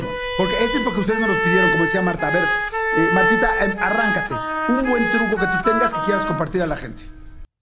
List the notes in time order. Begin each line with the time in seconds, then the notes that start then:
0.00 B4
1.08 A4
2.18 G#4
2.71 A4
3.76 G#4
4.30 D#4
4.83 G#4
5.36 F#4
5.63 E4
5.91 D#4